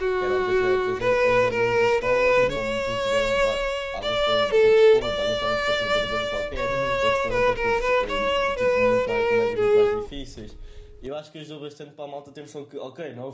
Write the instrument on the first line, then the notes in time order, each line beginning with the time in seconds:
violin
0.00 F#4
1.00 B4
1.50 A#4
2.01 B4
2.49 C#5
4.02 D5
4.51 A4
5.01 D5
6.56 C#5
7.30 B4
7.55 A#4
7.81 B4
8.08 C#5
8.56 B4
9.07 A#4
9.55 G#4